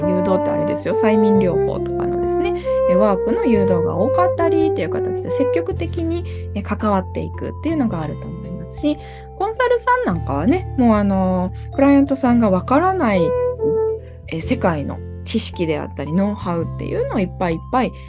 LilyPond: \new Staff \with { instrumentName = "horn" } { \time 4/4 \tempo 4 = 137 d'2 a'4. g'8 | f'2 c''4 ais'4~ | ais'4 c''4 g'4 fis'4 | b'4 a'2.~ |
a'1~ | a'1~ | a'1~ | a'2 b'4 a'4 | }